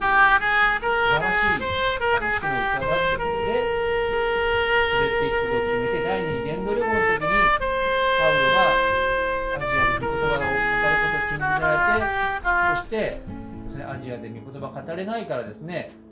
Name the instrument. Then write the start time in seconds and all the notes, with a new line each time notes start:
oboe
0.01 G4
0.40 G#4
0.82 A#4
1.20 G#4
1.60 C5
2.00 A#4
2.20 G#4
2.41 G4
2.80 C5
3.18 A#4
6.80 A4
7.20 D5
7.60 C5
9.60 D5
10.01 A#4
10.39 G#4
11.39 F#4
11.60 F4
11.99 G4
12.43 F4